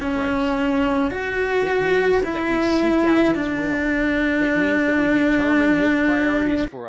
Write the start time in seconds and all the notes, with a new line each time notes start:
0.00 C#4
1.10 F#4
2.24 E4
3.34 D4